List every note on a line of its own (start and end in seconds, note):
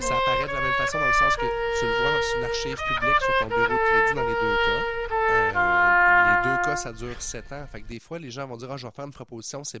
0.00 0.46 C5
0.46 0.91 C#5
0.91 1.37 D5
1.37 2.75 A#4
2.77 3.00 D#5
3.01 3.21 D5
3.21 3.44 C5
3.50 3.68 A#4
3.68 4.15 A4
4.16 5.08 A#4
5.10 5.53 A4
5.53 6.92 F4